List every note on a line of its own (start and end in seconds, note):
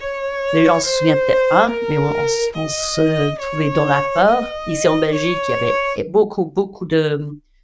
0.00 0.85 C#5
0.85 1.67 C5
1.67 2.52 A#4
2.54 3.38 D#5
3.38 4.24 C#5
4.27 5.12 D#5
5.12 5.97 C#5